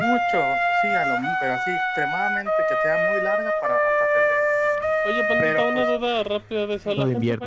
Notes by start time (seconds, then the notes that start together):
0.00 F5
1.22 F#5
2.45 D#5
3.63 D5
4.81 D#5